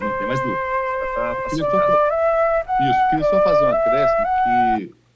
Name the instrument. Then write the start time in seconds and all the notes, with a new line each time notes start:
flute
0.00 C5
1.59 D5
2.09 E5
2.65 F#5
3.20 D5
3.72 E5
4.24 F#5